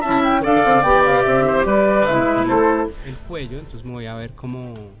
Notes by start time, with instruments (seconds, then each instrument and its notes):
0.00 bassoon C#4, clarinet E4, oboe E5, flute A5
0.23 flute G5
0.42 bassoon D4, clarinet A4, oboe D5, flute F5
0.64 bassoon C4
0.82 bassoon B3, clarinet G4, flute G5
1.05 flute F5
1.22 bassoon C4, flute E5
1.46 oboe C5
1.65 bassoon G3, oboe B4, flute D5
2.06 bassoon G#3, clarinet E4, flute E5
2.45 bassoon A3, oboe A4, flute C5